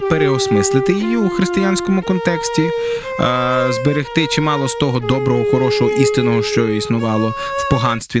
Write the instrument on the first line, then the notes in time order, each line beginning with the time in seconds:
violin
0.00 G4
1.01 F4
2.01 A#4
3.02 C5
4.03 A#4
5.00 G#4
6.99 C#5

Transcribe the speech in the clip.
переосмислити її у християнському контексті, е, зберегти чимало з того доброго, хорошого істинного, що існувало в поганстві